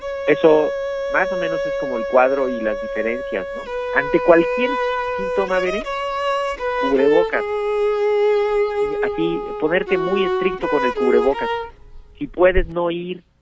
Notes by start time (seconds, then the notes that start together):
0.00 C#5
3.66 B4
5.47 C#5
5.65 D#5
5.84 C#5
6.58 B4
6.97 A4
7.31 G#4
9.86 F#4
10.61 B4
10.95 G#4
11.33 A#4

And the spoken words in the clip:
eso más o menos es como el cuadro y las diferencias, ¿no? Ante cualquier síntoma, veré, cubrebocas. Así, ponerte muy estricto con el cubrebocas. Si puedes no ir